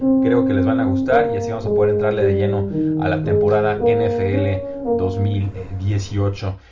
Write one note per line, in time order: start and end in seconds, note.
0.00 1.07 C4
1.09 1.63 A#3
1.64 2.17 G#3
2.17 2.70 G3
2.70 3.24 D#3
3.24 3.78 G#3
3.79 4.32 A#3
4.32 4.85 C#4
4.85 5.38 A#3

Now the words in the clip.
creo que les van a gustar y así vamos a poder entrarle de lleno a la temporada NFL 2018.